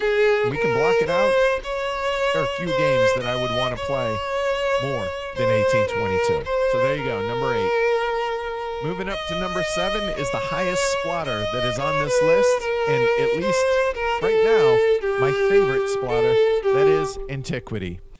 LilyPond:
\new Staff \with { instrumentName = "violin" } { \time 4/4 \tempo 4 = 112 gis'4 ais'4 c''4 cis''4~ | cis''4 c''4 dis''4 cis''4~ | cis''2 c''4 ais'4 | c''4 ais'2.~ |
ais'4 dis''2 cis''4~ | cis''4 dis''4 cis''8 b'4 ais'8~ | ais'4 c''4 ais'8 a'4. | g'2 a'4 g'4 | }